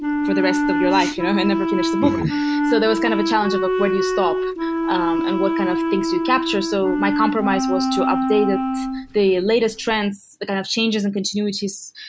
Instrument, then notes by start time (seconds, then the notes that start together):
clarinet
0.00 D4
1.16 E4
2.27 D4
2.83 E4
3.40 F#4
4.55 E4
6.80 D4
7.36 C4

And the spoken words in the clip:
for the rest of your life, you know, and never finish the book. Mm-hmm. So there was kind of a challenge of like, where do you stop um, and what kind of things do you capture. So my compromise was to update it, the latest trends, the kind of changes and continuities